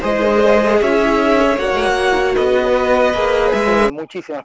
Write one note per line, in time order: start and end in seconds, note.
0.00 0.81 G#3
0.00 1.57 G#4
0.00 0.78 C5
0.00 0.81 D#5
0.81 1.57 C#4
0.81 2.35 C#5
0.81 1.58 E5
1.57 2.35 A#3
1.57 3.13 F#4
1.57 2.35 F#5
2.35 3.13 B3
2.35 3.90 B4
2.35 3.51 D#5
3.13 3.52 A#3
3.13 3.90 G#4
3.51 3.90 G#3
3.51 3.90 E5